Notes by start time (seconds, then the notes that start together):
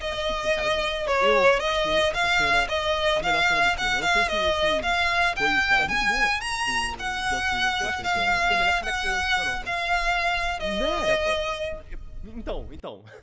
0.00 D#5
1.07 C#5
1.59 D#5
2.13 F5
2.68 D#5
3.22 F5
3.77 F#5
4.02 F5
4.28 D#5
4.82 F5
5.35 G5
5.88 G#5
6.40 A#5
6.99 F#5
8.03 F5
8.82 F#5
9.65 F5
10.59 D#5